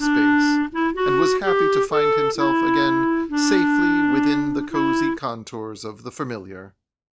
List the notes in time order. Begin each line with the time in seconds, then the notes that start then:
0.00 D4
0.72 E4
0.94 F#4
1.42 G4
1.89 A4
2.35 E4
3.28 D4
4.70 E4